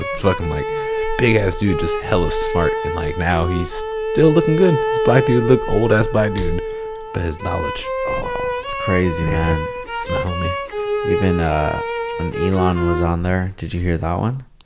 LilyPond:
\new Staff \with { instrumentName = "violin" } { \time 4/4 \tempo 4 = 146 cis''8 b'8 a'2. | gis'4 a'2. | fis'4 a'2.~ | a'1~ |
a'2 b'4 c''4 | b'4 cis''4 b'2 | ais'8 c''8 cis''4 gis'2 | ais'2 gis'8 fis'8 f'4 | }